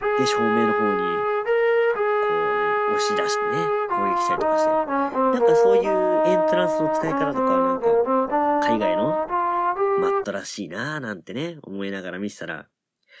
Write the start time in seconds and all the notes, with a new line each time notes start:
0.01 G#4
1.45 A#4
1.95 G#4
3.89 F4
4.39 D#4
4.87 C#4
5.13 C4
5.38 A#3
5.83 D#4
7.09 C#4
7.33 C4
7.79 A#3
8.04 C4
8.30 D4
8.79 D#4
9.28 F4
9.76 G4